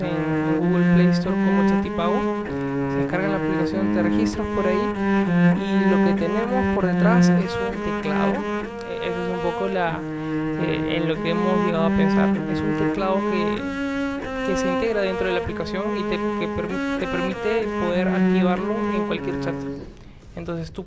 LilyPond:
\new Staff \with { instrumentName = "cello" } { \time 4/4 \tempo 4 = 97 dis4 f4 g4 gis4 | cis4 dis4 gis,4 gis4 | g8 f8 g4 gis8 g8 f4 | ais8 gis8 g8 gis8 ais2 |
dis2 gis4 g4 | dis4 gis4 cis'4 c'4 | ais4 gis2 cis'8 c'8 | ais8 gis8 fis4 gis4 cis4 | }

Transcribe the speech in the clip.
en, Google Play Store como Chati Pago. Se descargan la aplicación, te registras por ahí. Y lo que tenemos por detrás es un teclado. E, ese es un poco la eh, en lo que hemos llegado a pensar. Es un teclado que, que se integra dentro de la aplicación y te, que te permite poder activarlo en cualquier chat. Entonces tú